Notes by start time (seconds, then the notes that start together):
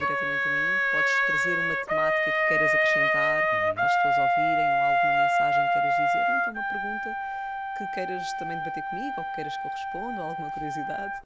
0.00 C#5
1.87 D#5
3.76 F5
6.54 G5